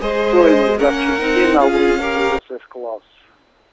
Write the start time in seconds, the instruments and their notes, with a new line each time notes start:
0.00 cello G#3, viola G#4, violin C5 D#5
0.77 cello A#3, viola C#4, violin A#4 F#5
1.18 cello C4, viola D#4
1.60 cello C#4, viola F4, violin G#4 F5
2.00 viola G4, violin A#4